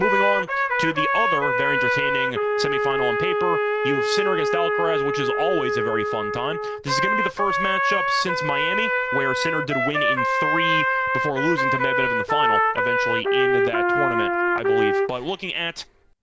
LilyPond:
\new Staff \with { instrumentName = "trumpet" } { \time 4/4 \tempo 4 = 127 b'4 cis''8 b'8 cis''4 b'4~ | b'4 gis'2.~ | gis'1~ | gis'2~ gis'8 c''4 cis''8~ |
cis''4. b'2~ b'8~ | b'8 e''8 d''8 c''2~ c''8 | b'8 c''8 b'4 a'4 b'4 | g'4 f'2 g'4 | }